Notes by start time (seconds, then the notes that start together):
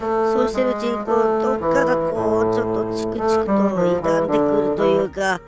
0.00 A3
0.53 G#3
1.06 A3
1.59 E3
2.14 A2
3.17 A3
3.46 G3
3.75 F3
4.01 E3
4.26 D3
4.76 E3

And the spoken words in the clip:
そうしてるうちにこうどっかがこうちょっとチクチクと傷んでくるというか。